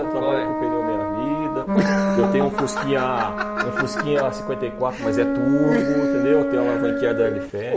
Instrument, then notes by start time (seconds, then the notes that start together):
bassoon
0.00 D#4
1.66 G3
2.50 G#3
4.97 C#4